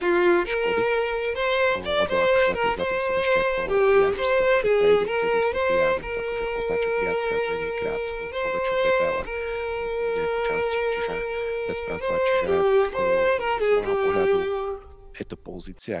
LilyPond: \new Staff \with { instrumentName = "violin" } { \time 4/4 \tempo 4 = 130 f'4 ais'2 c''4 | d''8 c''4 ais'8 c''2 | g'4 c''4 gis'4 ais'4 | c''4 ais'2.~ |
ais'2 c''2 | ais'1~ | ais'2 c''4 g'4 | c''4 ais'8 gis'8 g'2 | }